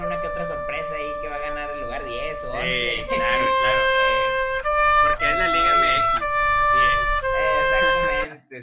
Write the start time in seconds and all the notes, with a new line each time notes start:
0.00 D5
3.08 C5
4.63 D5
5.19 E5
6.20 D5
7.22 C5